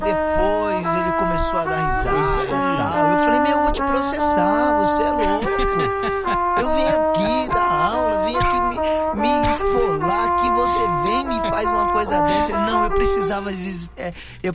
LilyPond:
\new Staff \with { instrumentName = "trombone" } { \time 4/4 \tempo 4 = 144 dis'2 e'2 | fis'4 g'4 cis'4 d'4~ | d'4 cis'4 d'2~ | d'4 g'2 f'4 |
dis'2 f'4 dis'4 | f'4 dis'4 d'4 g'4 | f'2. e'4 | f'4 d'4 e'8 f'8 g'4 | }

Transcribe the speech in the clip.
depois ele começou a dar risada e tal. Eu falei, meu, eu vou te processar, você é louco. eu vim aqui dar aula, vim aqui me, me esfolar que você vem e me faz uma coisa dessa. Ele, não, eu precisava, é, eu